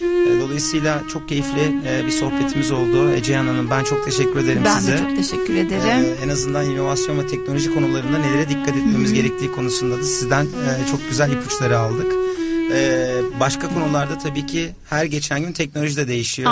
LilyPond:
\new Staff \with { instrumentName = "viola" } { \time 4/4 \tempo 4 = 131 f'4 dis'2 cis'4 | dis'4 cis'8 dis'8 f'4 dis'4 | gis'4 fis'8 e'8 d'8 cis'4 fis'8 | e'8 d'8 e'8 fis'2~ fis'8~ |
fis'8 e'4 d'4 cis'4 fis'8~ | fis'2. b8 cis'8 | dis'8 b8 gis'4 fis'4 e'4~ | e'8 fis'8 cis'2. | }